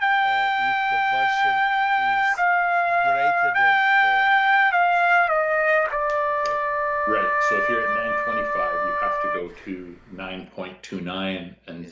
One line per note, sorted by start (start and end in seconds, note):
0.00 2.35 G5
2.36 3.54 F5
3.54 4.72 G5
4.72 5.28 F5
5.28 5.87 D#5
5.91 9.44 D5